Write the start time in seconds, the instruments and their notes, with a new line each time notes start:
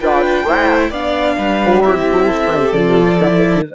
0.00 cello D4, viola F4, violin B4 G5
0.46 cello A3, viola E4, violin C5
0.90 cello B3, viola D4, violin D5 F5
1.37 cello G3, violin B4
1.81 cello C4, viola E4, violin G4 E5
2.26 violin A4
2.53 viola G4
2.72 cello F3, viola F4, violin D5
3.20 viola E4